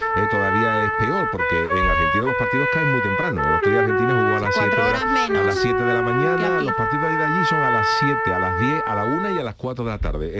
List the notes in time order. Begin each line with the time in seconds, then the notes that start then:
0.00 A4
1.37 B4
1.68 C#5
2.25 B4
3.36 A4
3.62 G4
3.88 F#4
4.44 B4
5.00 A4
5.28 G4
5.55 F#4
6.66 A4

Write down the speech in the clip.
eh, todavía es peor porque en Argentina los partidos caen muy temprano. El otro día Argentina jugó a las Cuatro 7 de, la, a las 7 de la mañana, los partidos de allí son a las 7, a las 10, a la 1 y a las 4 de la tarde.